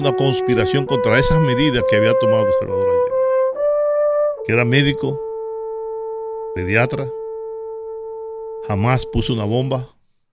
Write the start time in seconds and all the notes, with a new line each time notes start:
0.00 F#4
0.87 B4
1.78 C5
2.67 B4
3.09 C5
3.55 D5
4.37 A4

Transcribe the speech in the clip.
una conspiración contra esas medidas que había tomado Salvador Allende, que era médico, pediatra, jamás puso una bomba,